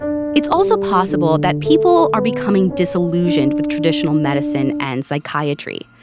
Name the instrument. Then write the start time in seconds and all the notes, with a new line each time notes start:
tuba
0.00 D4
0.56 G3
1.07 D3
1.63 A3
2.14 B3
2.70 C#4
3.24 D4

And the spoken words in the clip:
It's also possible that people are becoming disillusioned with traditional medicine and psychiatry.